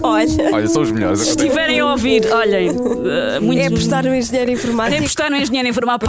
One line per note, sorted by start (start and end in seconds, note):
0.00 0.63 D#4
0.63 0.97 E4
0.99 1.34 D#4
1.35 1.67 C#4
1.67 2.01 B3
2.06 2.72 A3
2.72 3.38 B3
3.38 4.06 E3